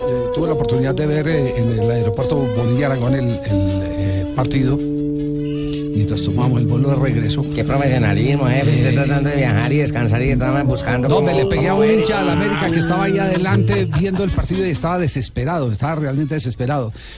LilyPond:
\new Staff \with { instrumentName = "tuba" } { \time 4/4 \tempo 4 = 138 b4 ais4 fis4 b4 | ais4 b2 cis'4 | d'2 d2~ | d1~ |
d1~ | d1 | d'8 cis'8 b8 a8 g4 a4 | d4 e2 a,4 | }